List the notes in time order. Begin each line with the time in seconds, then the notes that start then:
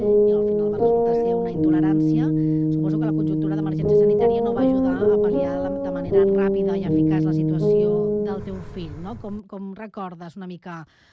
0.00 G#3
0.78 A#3
1.54 D#3
3.83 G#3
4.19 A#3
4.57 C4
5.00 G#3
5.32 C#4
6.10 G3
6.85 D#3
7.59 G#3